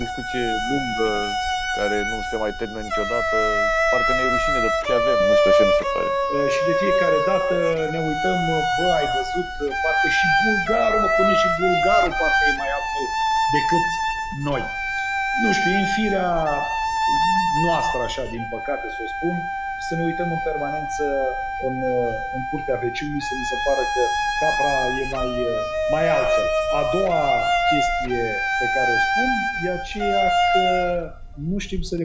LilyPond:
\new Staff \with { instrumentName = "violin" } { \time 4/4 \tempo 4 = 62 fis''2. e''4~ | e''4 d''4 cis''2 | fis''2 g''4 e''4 | f''8 g''8 a''2 g''4~ |
g''4 a''2 g''4~ | g''1 | gis''2 dis''2 | f''4 g''2 f''4 | }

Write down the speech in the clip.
discuție lungă care nu se mai termină niciodată. Parcă ne e rușine de ce avem, nu știu, așa mi se pare. Uh, și de fiecare dată ne uităm, bă, ai văzut, uh, parcă și bulgarul, mă, până și bulgarul parcă e mai altfel decât noi. Nu știu, e în firea noastră, așa, din păcate să o spun, să ne uităm în permanență în, uh, în curtea vecinului, să ni se pară că capra e mai, mai altfel. A doua chestie pe care o spun e aceea că nu știm să ne